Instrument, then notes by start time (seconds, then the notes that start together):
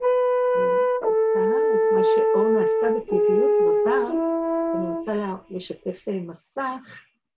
horn
0.00 B4
1.03 A4
3.07 G#4
4.08 E4